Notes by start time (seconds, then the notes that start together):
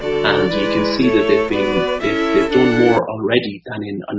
0.00 D3 F#4 A4 D5
0.49 G#3 E4 B4
1.00 A3 A4 C#5
1.48 B3 F#4 B4 D5
1.99 C#4 E4 A4 E5
2.49 D4 F#5
2.75 E4